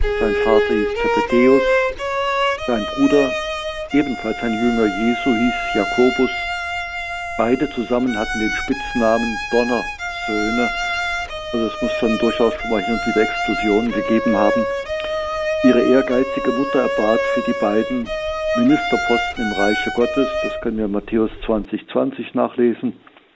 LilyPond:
\new Staff \with { instrumentName = "violin" } { \time 4/4 \tempo 4 = 93 gis'4. ais'8 c''4 cis''4 | dis''2 f''2~ | f''1~ | f''8 fis''4 gis''2 f''8~ |
f''4. dis''2 f''8~ | f''4. cis''4. dis''4~ | dis''4 cis''2. | dis''4 f''4 fis''4 dis''4 | }